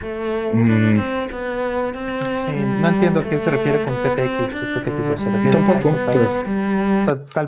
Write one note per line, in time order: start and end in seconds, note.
0.01 0.66 A3
0.67 0.96 D4
0.96 1.28 C4
1.31 1.94 B3
1.94 2.54 C4
2.54 3.19 G3
3.23 3.88 A3
3.88 4.18 B3
4.18 4.50 C4
4.52 4.84 D4
4.85 5.17 D3
5.17 5.81 G3
5.81 6.45 B3
6.45 7.09 G3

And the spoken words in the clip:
Mm, Sí, no entiendo a qué se refiere con TTX o TTX2. Se refiere Tampoco, tal,